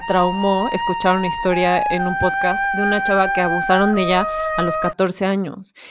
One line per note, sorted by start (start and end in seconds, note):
0.00 1.48 A#5
1.50 1.98 G#5
1.98 3.93 G5
3.93 4.91 D#5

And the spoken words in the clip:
traumó escuchar una historia en un podcast de una chava que abusaron de ella a los 14 años.